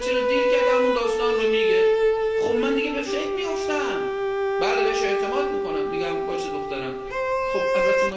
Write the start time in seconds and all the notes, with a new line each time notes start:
0.00 B4
1.01 A4
3.05 G4
7.10 C5